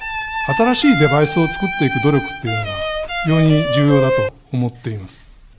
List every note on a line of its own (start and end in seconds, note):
0.00 0.81 A5
0.81 1.20 F5
1.20 2.43 G5
2.46 2.64 F5
2.64 3.05 D#5
3.08 3.27 F5
3.27 3.47 D#5
3.49 3.88 D5
3.88 4.29 C5